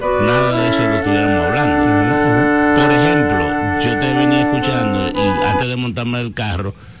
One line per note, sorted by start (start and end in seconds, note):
0.00 0.52 B3
0.00 0.48 F#4
0.00 0.51 B4
0.00 0.51 D5
0.48 1.04 C#4
0.48 1.00 E4
0.48 1.01 E5
0.56 5.14 A4
1.01 5.63 D4
1.01 2.07 D4
1.01 5.12 F#5
2.07 4.12 D3
4.13 4.60 D4
4.60 5.12 C4
5.13 5.63 B3
5.13 5.63 B4
5.13 5.63 G#5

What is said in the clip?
nada de eso lo estuviéramos hablando. Por ejemplo, yo te venía escuchando y antes de montarme el carro,